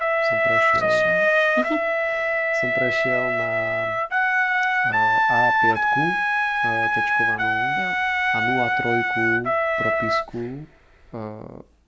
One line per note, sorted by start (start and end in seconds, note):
0.00 0.81 E5
0.81 1.63 D#5
1.63 4.10 E5
4.10 4.92 F#5
4.92 5.74 A5
5.75 7.38 G#5
7.38 9.43 F#5
9.44 10.26 E5